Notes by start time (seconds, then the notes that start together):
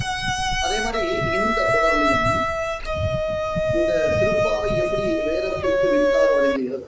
0.00 F#5
0.92 E5
2.85 D#5
5.62 C#5